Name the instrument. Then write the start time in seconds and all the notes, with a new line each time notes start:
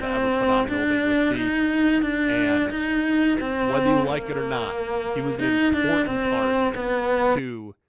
cello
0.00 C4
0.68 D4
1.36 D#4
2.02 D4
2.70 D#4
3.40 C4
4.07 A#3
5.39 D#4
5.73 D4
6.06 C4
6.74 B3